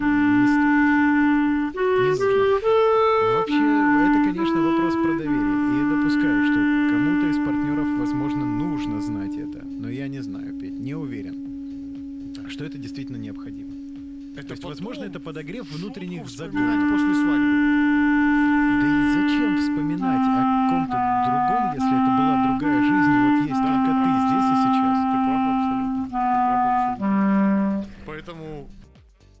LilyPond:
\new Staff \with { instrumentName = "clarinet" } { \time 4/4 \tempo 4 = 69 d'2 fis'8 g'8 a'4 | d'4 e'4 d'2~ | d'2. cis'4~ | cis'1~ |
cis'2. d'4~ | d'2. c'4 | b4 c'4 d'4 c'4~ | c'2 b4 g4 | }